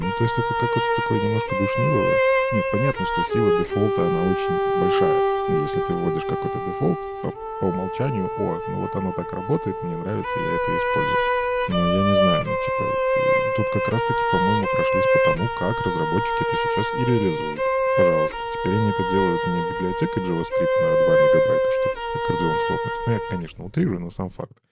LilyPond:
\new Staff \with { instrumentName = "violin" } { \time 4/4 \tempo 4 = 82 ais'2 c''2 | ais'8 gis'8 g'2.~ | g'2 a'2~ | a'2 b'2 |
d''4 c''2 ais'4 | c''4 ais'2. | c''4 ais'2. | c''2 ais'2 | }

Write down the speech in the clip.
Ну, то есть это какое-то такое немножко душнилово. Не, понятно, что сила дефолта, она очень большая. Если ты вводишь какой-то дефолт, по, по умолчанию, о, ну вот оно так работает, мне нравится, я это использую. Но я не знаю, ну, типа, э, тут как раз-таки, по-моему, прошлись по тому, как разработчики это сейчас и реализуют. Пожалуйста. Теперь они это делают не библиотекой JavaScript на 2 мегабайта, чтобы аккордеон схлопнуть. Ну, я, конечно, утрирую, но сам факт.